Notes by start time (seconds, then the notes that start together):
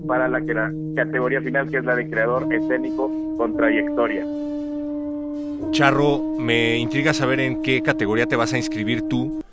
0.00 D#3
2.35 D#4
3.53 D4
5.61 D#4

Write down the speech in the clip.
para la que- la categoría final, que es la de creador escénico con trayectoria. Charro, me intriga saber en qué categoría te vas a inscribir tú,